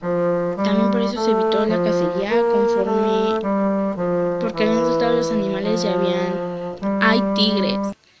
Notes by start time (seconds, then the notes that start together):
0.02 F3
0.56 G3
1.15 A3
1.67 F3
2.29 A#3
2.85 A3
3.42 G3
3.96 F3
4.52 E3
5.62 F3
6.81 G3